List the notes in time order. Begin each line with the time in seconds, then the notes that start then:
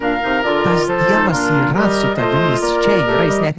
0.00 A#2 D4 A#4 F5
0.21 C3 D#4
0.42 D3 F4 D5
0.66 D#3
0.87 F3 A4 C5
1.09 D#4
1.30 A#2 D4 F4 A#4
1.73 G3 G4 A#4 D#5
2.16 A3 F4 C5
2.59 A#3 A#4 D5
3.04 A3 G4
3.26 G3 D#5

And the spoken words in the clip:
tas Dievas yra su tavimis čia, yra, jis net